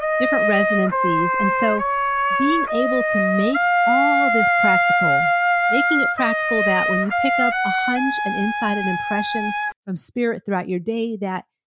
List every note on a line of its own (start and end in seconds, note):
0.00 0.88 D#5
0.91 1.78 C5
1.78 2.66 C#5
2.67 3.53 D#5
3.53 6.16 F5
6.16 7.05 D#5
7.10 7.52 F5
7.52 7.95 F#5
7.95 9.72 G#5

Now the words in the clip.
different resonancies. And so being able to make all this practical, making it practical that when you pick up a hunch, an insight, an impression from spirit throughout your day, that